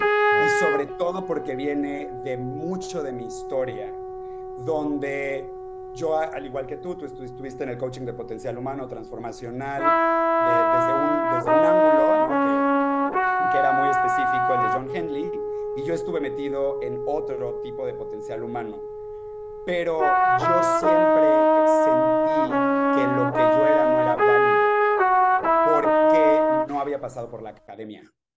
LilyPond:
\new Staff \with { instrumentName = "trombone" } { \time 4/4 \tempo 4 = 72 gis'4 fis'2.~ | fis'1~ | fis'2.~ fis'8. e'16~ | e'4.~ e'16 dis'4 cis'4 fis'16~ |
fis'4.~ fis'16 gis'2~ gis'16~ | gis'1 | fis'8 e'8 dis'2 cis'4 | dis'4 gis'4 fis'8 e'8 dis'4 | }